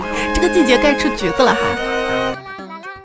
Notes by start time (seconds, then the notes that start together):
0.00 G#3 D#4 C5 G#5
1.16 A#3 A#4 C#5 F#5
1.76 C4 D#5